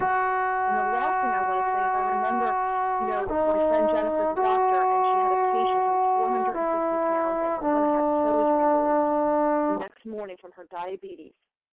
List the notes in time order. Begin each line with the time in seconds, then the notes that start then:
0.00 F#4
3.29 D#4
4.36 F#4
6.54 E4
7.61 D4